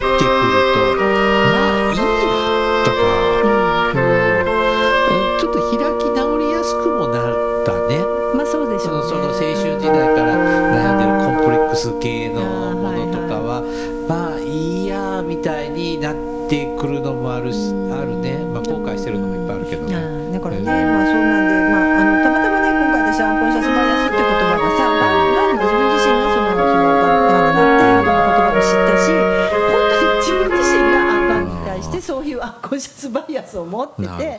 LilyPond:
<<
  \new Staff \with { instrumentName = "flute" } { \time 4/4 \tempo 4 = 61 dis''2. d''4 | c''4 d''2.~ | d''2 g''2 | f''1~ |
f''1~ | f''4 g''2. | gis''4 ais''4 gis''4 f''4 | fis''8 f''8 dis''2 cis''4 | }
  \new Staff \with { instrumentName = "oboe" } { \time 4/4 c''4 ais'4 c''4. ais'8 | a'8 c''4 ais'2~ ais'8~ | ais'1~ | ais'1~ |
ais'1~ | ais'1 | dis''8 c''8 cis''4 c''4 cis''4~ | cis''2 c''4 gis'4 | }
  \new Staff \with { instrumentName = "clarinet" } { \time 4/4 g'2 f'2~ | f'1~ | f'2 dis'2 | d'1~ |
d'1~ | d'4 dis'2.~ | dis'8 gis'4 g'8 gis'2 | cis'8 gis'8 ais'4 gis'8. fis'16 f'4 | }
  \new Staff \with { instrumentName = "bassoon" } { \time 4/4 c'4 g4 a4 ais4 | f8 a8 ais2.~ | ais2 dis8 f8 g8 dis8 | ais1~ |
ais1~ | ais4 dis'2. | c'8 gis8 dis'4 gis4 cis'8 c'8 | ais8 gis8 fis4 gis4 cis4 | }
>>